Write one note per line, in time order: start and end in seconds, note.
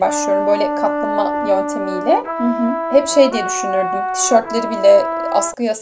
0.03 2.24 D4
2.24 3.31 E4
3.31 4.42 F#4
4.43 5.54 E4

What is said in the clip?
başlıyorum. Böyle katlama yöntemiyle. Hı hı. Hep şey diye düşünürdüm. Tişörtleri bile askıya